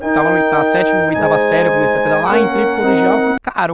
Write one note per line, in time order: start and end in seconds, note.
0.00 2.27 D#4
0.00 1.15 D#4
0.00 1.14 A#4
0.00 1.13 G5
1.13 2.28 G#3
1.13 2.24 C5
1.13 2.25 G#5
2.24 2.82 A#3
2.24 2.81 C#4
2.24 3.37 A#4
2.24 3.38 F#5
2.81 3.38 C4
2.81 3.38 D#4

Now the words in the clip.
Tava no oitava, sétima, oitava série, eu comecei a pedalar, entrei pro colegial, falei, cara,